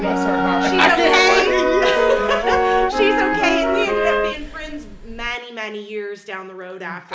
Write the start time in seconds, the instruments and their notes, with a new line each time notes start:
0.00 bassoon F#3, clarinet C#4, oboe A#4, flute F#5
0.96 bassoon A#3, clarinet F#4
1.02 oboe C#5
1.44 bassoon B3, oboe B4, flute D#5
1.93 bassoon A#3, clarinet G#4
2.17 bassoon G#3, flute E5
2.41 bassoon A#3, clarinet F#4, oboe C#5, flute F#5
2.90 bassoon C4, clarinet D#4, oboe G#4, flute G#5
3.36 bassoon C#4, clarinet E4, flute E5
3.61 clarinet F#4, oboe A#4
3.84 bassoon G#3, clarinet G#4, oboe C5, flute D#5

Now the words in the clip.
Bless her heart. She's okay. wait to hear it. She's okay, and we ended up being friends many, many years down the road after.